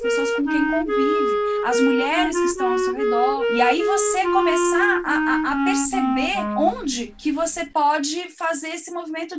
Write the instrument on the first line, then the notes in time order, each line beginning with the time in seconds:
clarinet
0.00 A#4
0.43 D#4
0.85 G#4
1.67 A#4
2.10 D#4
2.32 F4
2.55 F#4
2.94 G#4
3.37 A#4
3.76 G#4
4.21 F4
5.04 D#4
5.46 C#4
5.88 C4
6.31 G#3